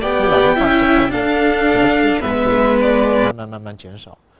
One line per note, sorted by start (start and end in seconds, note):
0.00 0.57 B3
0.00 0.55 G4
0.00 0.55 D5
0.00 1.11 G5
0.55 1.09 C#4
0.55 1.11 E4
0.55 1.10 E5
1.09 2.20 D4
1.09 2.21 A4
1.09 2.21 F5
2.20 3.31 G#3
2.20 3.31 B3
2.20 3.31 B4
2.20 2.77 E5
2.81 3.31 D5